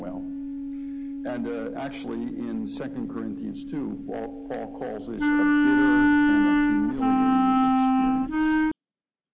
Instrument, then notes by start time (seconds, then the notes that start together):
clarinet
0.00 C#4
5.18 D4
6.98 C4
8.28 D#4